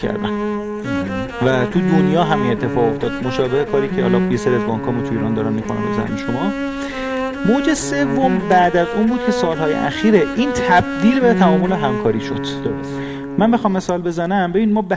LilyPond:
\new Staff \with { instrumentName = "cello" } { \time 4/4 \tempo 4 = 139 gis2 cis'8 c'8 ais8 gis8 | fis4 gis4 cis4 cis'8 c'8 | ais8 gis8 fis4 gis4 cis4~ | cis4 gis4 cis'2 |
c'4 cis'4 cis4 fis8 gis8 | ais4 b4 cis'4 dis'8 cis'8 | b4 cis'4 fis4 gis4 | cis1 | }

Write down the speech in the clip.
کردن. و تو دنیا همین اتفاق افتاد. مشابه کاری که حالا یه سری از بانک تو ایران دارن می‌کنن به زمین شما. موج سوم بعد از اون بود که سالهای اخیره این تبدیل به تعامل همکاری شد. درست. من بخوام مثال بزنم. ببین ما به